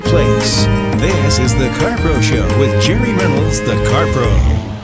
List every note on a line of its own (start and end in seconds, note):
0.00 0.50 G#3
0.00 0.45 G#4
0.00 0.49 C5
0.00 0.97 D#5
0.45 0.97 G3
0.45 1.42 D#4
0.45 0.97 A#4
0.97 1.45 G#3
0.97 1.46 C5
0.97 1.95 F5
1.45 1.93 A#3
1.45 1.95 D4
1.45 2.42 A#4
1.93 2.42 D#3
1.93 4.38 D#4
1.93 2.45 G5
2.42 2.93 G#3
2.42 2.90 G#4
2.42 2.94 C5
2.92 3.42 G3
2.92 3.41 A#4
2.92 3.39 A#4
3.39 4.38 G#3
3.39 4.38 G#4
3.39 4.36 C5